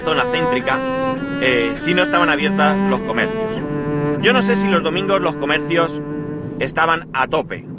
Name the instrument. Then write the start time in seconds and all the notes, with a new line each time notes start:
cello
0.00 B3
0.61 C4
1.17 C#4
1.79 D4
2.39 G3
2.96 A3
3.60 D3
4.19 G3
4.80 D3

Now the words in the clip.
zona céntrica, eh, si no estaban abiertas los comercios. Yo no sé si los domingos los comercios estaban a tope,